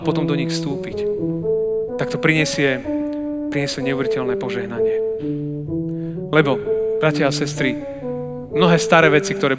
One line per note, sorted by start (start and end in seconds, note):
0.01 0.68 E3
0.68 0.91 F#3
0.91 1.15 G#3
1.19 1.41 E3
1.41 1.88 A3
1.88 2.35 B3
2.36 2.83 C#4
2.84 3.51 D4
3.51 3.74 C#4
3.79 4.02 B3
4.02 4.22 A3
4.22 4.70 G3
4.75 5.19 A3
5.19 5.67 D3
5.67 6.14 E3
6.15 6.37 F#3
6.37 6.61 G#3
6.64 7.06 A3
7.06 7.53 D3
7.56 7.79 D4
7.79 8.01 C#4
8.01 8.48 B3
8.51 8.98 A3
9.00 9.47 G3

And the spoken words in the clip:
potom do nich vstúpiť, tak to prinesie, prinesie neuveriteľné požehnanie. Lebo, bratia a sestry, mnohé staré veci, ktoré